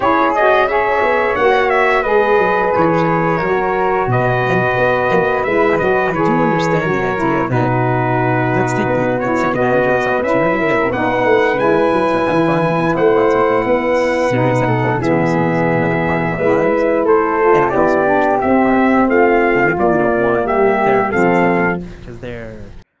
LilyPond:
<<
  \new Staff \with { instrumentName = "trumpet" } { \time 4/4 \tempo 4 = 88 cis''8 dis''8 e''4 fis''8 e''8 dis''4 | cis''2 dis''2 | e''8 dis''8 cis''2 b'4~ | b'4. cis''8 dis''4 e''4 |
fis''4 gis''2 fis''4~ | fis''2 e''2~ | e''4 c''4 d''4 e''4 | f''4 d''4 e''4 f''4 | }
  \new Staff \with { instrumentName = "flute" } { \time 4/4 gis'4 cis''2 b'4~ | b'4 ais'4 b'2~ | b'2 ais'4 fis'4~ | fis'2 b'4. ais'8 |
b'2. c''4 | b'4. a'8 gis'2 | b'4 a'4 g'2 | f'2 g'4 a'4 | }
  \new Staff \with { instrumentName = "saxophone" } { \time 4/4 e'8 fis'8 gis'4 fis'4 gis'4~ | gis'4 fis'2. | e'8 fis'8 gis'4 fis'8 e'8 dis'4~ | dis'4. e'8 fis'4 e'4 |
dis'4 e'2.~ | e'4 dis'4 b2 | e'4. f'8 e'8 d'8 c'4~ | c'4 ais2 c'4 | }
  \new Staff \with { instrumentName = "tuba" } { \time 4/4 cis'4. b8 ais4 gis8 fis8 | e4 fis4 b,4 b8 ais8 | gis8 fis8 e4 fis4 b,4~ | b,4 b2 cis'4 |
b8 a8 gis8 fis8 e4 a4 | b4 b,4 e2 | gis4 a4 b4 c'4 | a4 ais4 g4 f4 | }
>>